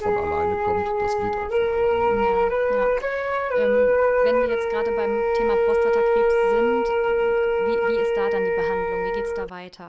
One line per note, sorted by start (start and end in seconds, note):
0.00 1.50 G#4
1.50 2.49 A#4
2.49 2.99 B4
3.01 3.50 C#5
3.50 4.48 B4
4.48 9.48 A#4